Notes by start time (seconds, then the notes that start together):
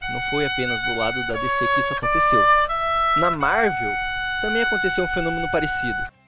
0.01 F#5
1.33 C#5
2.02 D5
2.68 E5
3.40 F#5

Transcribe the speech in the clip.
Não foi apenas do lado da DC que isso aconteceu. Na Marvel também aconteceu um fenômeno parecido.